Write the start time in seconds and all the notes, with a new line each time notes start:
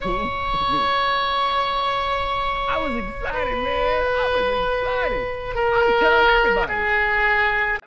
0.01 C#5
3.33 B4
5.55 A#4
6.68 G#4